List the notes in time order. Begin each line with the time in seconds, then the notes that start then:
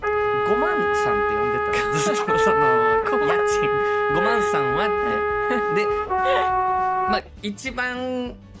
0.02 G#4
2.27 A4
3.03 G#4
6.09 F#4